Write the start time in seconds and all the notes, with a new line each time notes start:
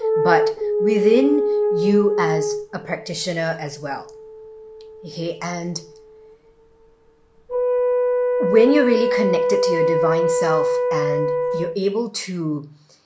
0.00 A4
0.57 G#4
2.67 A4
7.50 B4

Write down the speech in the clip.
but within you as a practitioner as well. Okay, and when you're really connected to your divine self and you're able to,